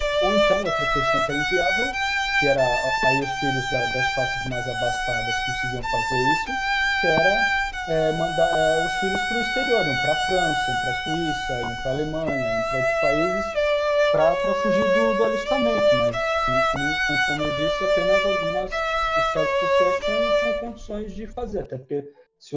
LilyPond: \new Staff \with { instrumentName = "violin" } { \time 4/4 \tempo 4 = 93 d''4 e''4 fis''4 g''4 | a''4 g''2 fis''4~ | fis''4 a''4 g''2 | fis''1~ |
fis''2. e''4~ | e''4 d''4 cis''2 | d''4 e''4 fis''4 d''4~ | d''4 e''4 cis''4 d''4 | }